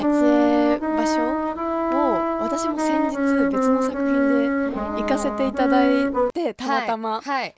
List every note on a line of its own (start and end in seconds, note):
0.00 0.79 D4
0.80 1.55 D#4
1.55 2.74 E4
2.76 3.13 D#4
3.13 3.51 C#4
3.51 3.91 C4
3.92 4.70 C#4
4.75 5.52 G#3
5.52 6.11 C#4
6.13 6.30 B3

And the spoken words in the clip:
撮影場所を私も先日別の作品で行行かせていただいてたまたま、はい、はい。